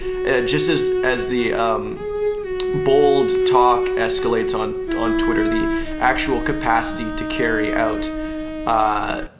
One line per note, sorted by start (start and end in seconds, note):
0.00 1.96 F#4
1.96 2.43 G#4
2.43 4.87 F#4
4.87 5.84 E4
5.84 9.25 D#4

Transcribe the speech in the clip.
Uh, just as as the um, bold talk escalates on on Twitter, the actual capacity to carry out, uh,